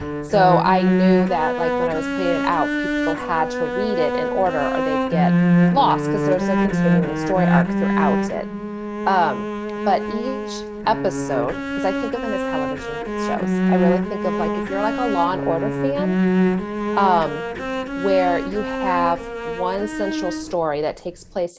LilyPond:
\new Staff \with { instrumentName = "cello" } { \time 4/4 \tempo 4 = 94 d8 e8 fis4 b4 cis'4 | d'4 b2 c'4 | f4 d4 g8 f8 dis8 f8 | g4 gis2.~ |
gis4 cis4 cis'4 c'4 | ais8 gis8 fis4 gis4 cis'4 | cis4 fis4 gis4 ais8 c'8 | cis'4 c'4 ais4 dis'4 | }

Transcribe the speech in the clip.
So I knew that, like, when I was putting it out, people had to read it in order or they'd get lost because there's a continuing story arc throughout it. Um, but each episode because I think of them as television shows. I really think of like if you're like a Law and Order fan, um, where you have one central story that takes place